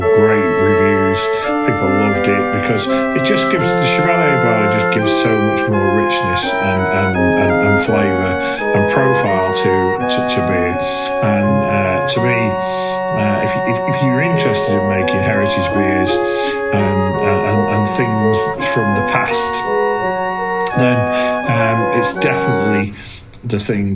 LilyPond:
<<
  \new Staff \with { instrumentName = "trumpet" } { \time 4/4 \tempo 4 = 84 e''2 f''2 | e''4 f''2 g''4 | gis''4 g''8 fis''8 gis''8 f''8 fis''4 | gis''4 ais''4 gis''2~ |
gis''4 ais''2.~ | ais''4 gis''2~ gis''8 ais''8~ | ais''2 gis''4 ais''4~ | ais''4 gis''2 fis''4 | }
  \new Staff \with { instrumentName = "horn" } { \time 4/4 cis''2 d''2 | c''1~ | c''4 ais'4 gis'4 cis''4 | b'4 ais'4 dis''4 cis''4~ |
cis''1~ | cis''1~ | cis''2.~ cis''8 b'8 | cis''8 ais'8 dis''4 cis''8 b'8 ais'4 | }
  \new Staff \with { instrumentName = "trombone" } { \time 4/4 a'2. g'4~ | g'4 a'2 g'4 | f'4 e'4 dis'4 cis'4 | dis'8 f'8 fis'2. |
f'4 fis'2.~ | fis'4. f'8 fis'8 gis'4. | fis'2 f'4 fis'4~ | fis'2 f'4 cis'4 | }
  \new Staff \with { instrumentName = "tuba" } { \time 4/4 a2 d'8 c'8 b4 | c'4 f2 e'4 | f'4 cis'4 c'4 ais4 | gis4 fis4 b4 cis'4 |
cis4 fis2. | gis8 ais8 b8 cis'8 dis'8 f'8 cis'8 fis8 | gis8 ais8 fis8 a8 cis'8 b8 ais8 gis8 | fis4 b4 cis'4 fis4 | }
>>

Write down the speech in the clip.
great reviews. People loved it because it just gives the Chevalier barley just gives so much more richness and and and, and flavour and profile to, to, to beer. And uh, to me, uh, if, if, if you're interested in making heritage beers and and and things from the past, then um, it's definitely the thing